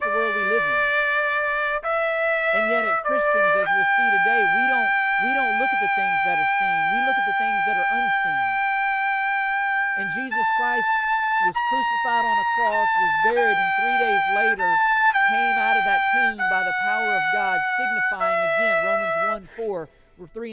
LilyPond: \new Staff \with { instrumentName = "trumpet" } { \time 4/4 \tempo 4 = 99 d''2. e''4~ | e''4 d''4 g''2~ | g''1~ | g''1~ |
g''4 a''2 ais''4~ | ais''4 a''4 g''2 | a''4 g''2 fis''4~ | fis''2 e''2 | }